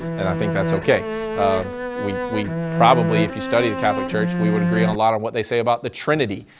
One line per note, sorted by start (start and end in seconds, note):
0.00 0.82 E3
0.83 1.62 A3
1.62 2.44 B3
2.46 3.28 E3
3.28 4.10 C4
4.10 4.92 F3